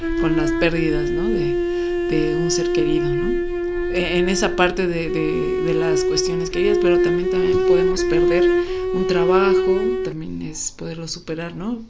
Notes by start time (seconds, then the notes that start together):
0.00 E4
0.73 F4
5.04 F#4
6.52 F4
7.22 F#4
7.96 F4
8.65 F#4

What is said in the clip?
con las pérdidas, ¿no? De, de un ser querido, ¿no? E, en esa parte de, de, las cuestiones queridas, pero también, también podemos perder un trabajo, también es poderlo superar, ¿no?